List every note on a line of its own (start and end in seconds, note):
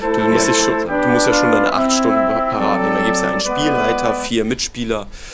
0.00 0.87 A3
0.00 0.87 E4
0.00 0.86 A4
0.00 0.87 C5
0.87 1.73 B3
0.87 1.71 D4
0.87 1.29 G4
0.87 1.69 D5
1.29 1.72 F4
1.69 3.43 C4
1.69 2.58 E4
1.69 2.54 E5
1.75 2.59 C4
2.57 3.44 F#3
2.57 3.44 A4
2.57 4.28 D5
3.44 4.30 G#3
3.44 4.31 B3
3.44 4.30 B4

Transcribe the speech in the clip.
Du musst, ja, dich schon, du musst ja schon deine acht Stunden parat nehmen. Da gibt es ja einen Spielleiter, vier Mitspieler